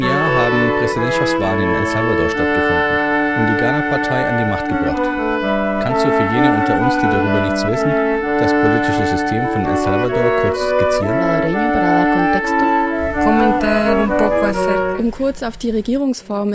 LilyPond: <<
  \new Staff \with { instrumentName = "flute" } { \time 4/4 \tempo 4 = 128 cis''4 b'2 cis''4~ | cis''4 fis''2.~ | fis''2.~ fis''8 e''8~ | e''4. fis''2 e''8~ |
e''4. fis''2~ fis''8~ | fis''4. e''4 d''4 e''8~ | e''8 fis''4. g''8 a''4 e''8 | fis''4 e''4 d''4 cis''4 | }
  \new Staff \with { instrumentName = "oboe" } { \time 4/4 a'2 gis'4 a'4~ | a'1~ | a'2~ a'8 b'4.~ | b'8 a'2 b'4.~ |
b'8 a'2.~ a'8~ | a'4 b'8 cis''4 b'4 a'8~ | a'1~ | a'4 b'8 cis''8 fis'8 gis'8 ais'4 | }
  \new Staff \with { instrumentName = "clarinet" } { \time 4/4 fis'2 e'2~ | e'4 d'2.~ | d'1~ | d'8 cis'4 d'2~ d'8~ |
d'8 cis'4 d'2~ d'8 | e'8 fis'2. e'8~ | e'8 d'2 e'4. | d'4. cis'8 d'8 e'8 fis'4 | }
  \new Staff \with { instrumentName = "bassoon" } { \time 4/4 fis8 e8 d4 e4 a,4~ | a,4 d2.~ | d8 d'4. cis'8 b8 a8 g8~ | g8 a4 d'8 cis'8 b8 a8 g8~ |
g8 a4 d2~ d8~ | d8 d'4 ais4 b4 cis'8~ | cis'8 d'2 cis'4. | d'8 b8 gis8 ais8 b4 fis4 | }
>>